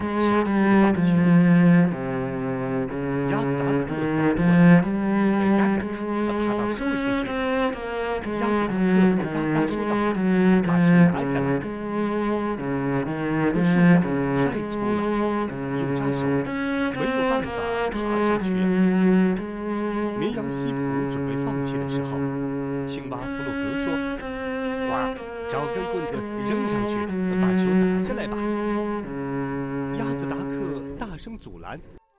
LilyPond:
\new Staff \with { instrumentName = "cello" } { \time 4/4 \tempo 4 = 62 gis8 g8 f4 c4 cis4 | dis8 f8 g4 gis4 cis'8 c'8 | ais8 gis8 fis8 dis8 gis8 fis8 f8 cis8 | gis4 cis8 dis8 f8 cis8 gis4 |
cis4 cis'8 c'8 ais8 gis8 fis4 | gis4 cis2. | cis'4 c'4 ais4 gis4 | fis4 gis4 cis2 | }